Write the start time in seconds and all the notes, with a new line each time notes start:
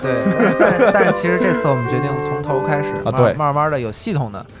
0.00 C4 G4 C5 D#5
0.62 F3 G#4 D5
0.92 G3 G4 B4
1.09 F4
1.22 A3 E4 C5
1.84 D3 F#4 A4
2.43 G3 D4 B4
2.49 G4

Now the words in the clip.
对，但是但是但是其实这次我们决定从头开始，慢啊对慢慢的有系统的